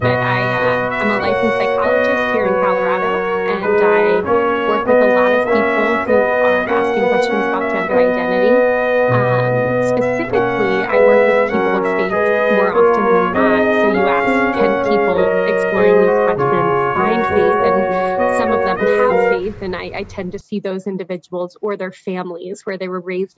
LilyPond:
<<
  \new Staff \with { instrumentName = "trumpet" } { \time 4/4 \tempo 4 = 99 dis''4. e''8 fis''4 dis''4 | cis''2 b'4 cis''4 | dis''4 e''4 dis''4 fis''4~ | fis''8 e''8 dis''2.~ |
dis''8 e''8 fis''4 e''4 fis''8 e''8 | dis''4 cis''4 dis''4 f''4 | fis''8 f''8 dis''2 cis''4~ | cis''2 dis''8 cis''8 dis''8 f''8 | }
  \new Staff \with { instrumentName = "horn" } { \time 4/4 b'2 cis''4. b'8~ | b'4 ais'4 gis'4 fis'4~ | fis'1~ | fis'1~ |
fis'2 b'4 ais'4 | b'4 ais'4 gis'2 | cis''2 c''4 gis'4 | ais'8 b'8 cis''2 b'4 | }
  \new Staff \with { instrumentName = "trombone" } { \time 4/4 fis'1~ | fis'2 dis'4 cis'4 | b4 cis'4 b4 cis'8 b8 | cis'4 b2.~ |
b4 cis'4 b4 cis'4 | gis'4 f'4 dis'4 cis'4~ | cis'4 ais'4 gis'8 fis'8 f'4 | fis'2. b'8 ais'8 | }
  \new Staff \with { instrumentName = "tuba" } { \time 4/4 b,4 b4 ais4 b4 | fis2 gis4 ais4 | b4 ais4 b4 ais4~ | ais4 b2 b,4 |
b4 ais4 gis4 fis4 | gis4 ais4 c'4 cis'8 c'8 | ais8 gis8 fis4 gis4 cis4 | fis8 gis8 ais8 fis8 b8 ais8 gis8 fis8 | }
>>